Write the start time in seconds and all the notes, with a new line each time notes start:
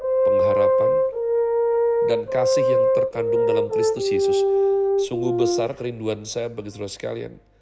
0.00 C5
1.12 A#4
2.26 C5
3.13 A#4
3.69 A4
3.96 G4
5.11 F4